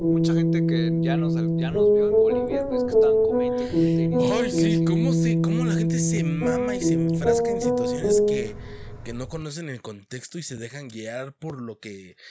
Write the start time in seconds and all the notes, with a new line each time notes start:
0.00 E3
1.74 G#3
2.11 A3
2.29 B3
2.51 C#4
2.70 B3
2.91 A3
3.30 B3
3.72 E3
4.12 B3
4.52 E3
6.41 B3
6.80 E3
7.24 A#3
7.61 B3
8.02 G#3